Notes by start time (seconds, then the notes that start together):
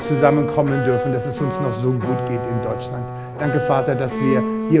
0.00 A#3
0.69 B3
1.37 F#3
2.04 B2
3.41 B3
4.10 A3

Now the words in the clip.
zusammenkommen dürfen, dass es uns noch so gut geht in Deutschland. Danke, Vater, dass wir hier